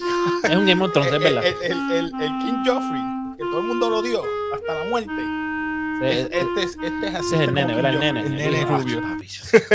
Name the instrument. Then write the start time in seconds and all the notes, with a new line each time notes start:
clarinet
0.00 F4
0.42 D#4
0.81 G#4
1.67 C#4
2.09 C4
3.38 F4
4.19 G#4
4.61 A#4
5.05 D#4
6.30 F4
6.74 D#4
7.15 F4
7.55 D#4
8.41 F4
8.80 D#4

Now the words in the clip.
Es un Game of Thrones, es verdad. el- el- el- el King Joffrey, que todo el mundo lo dio hasta la muerte. Ese- Es- este, es, este es así. es el este nene, ¿verdad? El nene. El nene ah, rubio. papi,